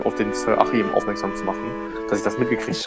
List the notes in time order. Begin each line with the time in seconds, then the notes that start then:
0.00 B3 F#4 D5
0.07 D4
0.50 A3
0.95 G#3 E4 B4
1.90 A3 A4 C#5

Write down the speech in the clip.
auf den Sir Achim aufmerksam zu machen, dass ich das mitgekriegt